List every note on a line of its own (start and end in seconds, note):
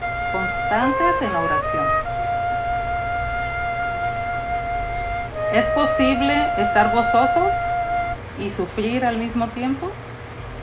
0.00 0.80 F5
0.80 1.21 C5
1.22 1.61 C#5
1.61 2.02 D#5
2.04 5.30 F5
5.31 6.12 D#5
6.12 8.17 F5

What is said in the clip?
constantes en la oración. ¿Es posible estar gozosos y sufrir al mismo tiempo?